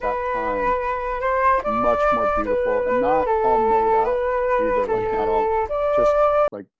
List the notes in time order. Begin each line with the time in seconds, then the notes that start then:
0.00 B4
1.21 C5
1.63 D5
2.45 B4
3.26 A4
4.04 B4
4.86 A4
5.68 D5